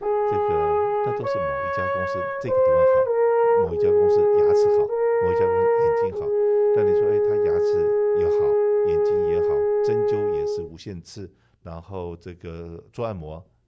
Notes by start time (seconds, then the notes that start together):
0.01 G#4
1.22 C#5
2.47 C5
3.06 A#4
3.67 G#4
4.88 A#4
6.12 G#4